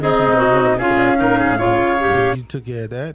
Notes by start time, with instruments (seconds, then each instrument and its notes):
0.00 bassoon C4, oboe D#4, clarinet G#4, flute D#5
0.36 clarinet F#4
0.77 bassoon C#4, clarinet F4, oboe G#4, flute F5
1.16 clarinet D#4, oboe A#4
1.38 oboe G#4
1.57 bassoon C#3, clarinet F4, oboe C#5
1.99 clarinet G4